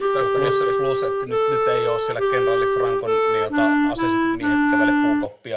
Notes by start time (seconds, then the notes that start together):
0.00 G4
1.28 A4
2.18 G4
3.04 A4
3.49 D4
3.95 E4
4.39 D4